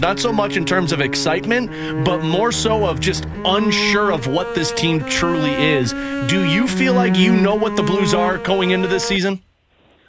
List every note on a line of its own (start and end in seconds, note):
0.02 1.66 C#3
1.66 2.50 D#3
2.50 3.33 D#2
3.34 4.17 G#3
4.17 5.00 A#3
5.00 5.83 C4
5.85 6.66 C#4
6.66 7.50 F#3
7.50 8.32 G#3
8.32 9.16 A#3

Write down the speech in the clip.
not so much in terms of excitement, but more so of just unsure of what this team truly is. Do you feel like you know what the Blues are going into this season?